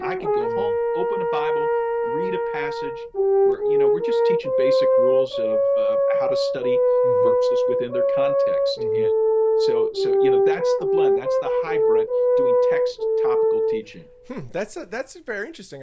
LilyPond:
\new Staff \with { instrumentName = "horn" } { \time 4/4 \tempo 4 = 139 fis'8 gis'8 ais'2.~ | ais'2.~ ais'16 g'8.~ | g'16 gis'4 ais'4 c''4.~ c''16~ | c''16 cis''2. b'8.~ |
b'2~ b'16 cis''4.~ cis''16~ | cis''16 a'2~ a'8. g'4~ | g'8 b'8 g'4 c''8 b'8 a'4 | b'2 a'2 | }